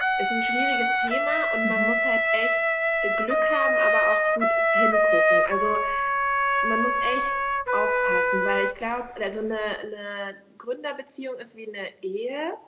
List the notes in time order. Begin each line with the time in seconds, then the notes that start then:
0.00 F#5
1.10 E5
3.29 D#5
4.40 E5
4.92 D#5
5.49 C#5
7.66 B4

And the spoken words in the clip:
ist ein schwieriges Thema und man mhm. muss halt echt Glück haben, aber auch gut hingucken. Also man muss echt aufpassen, weil ich glaube, also eine, eine, Gründerbeziehung ist wie eine Ehe,